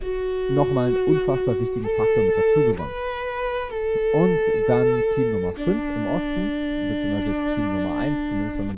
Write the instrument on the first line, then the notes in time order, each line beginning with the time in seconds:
viola
0.02 F#4
1.83 A4
2.78 B4
3.70 A4
5.56 D4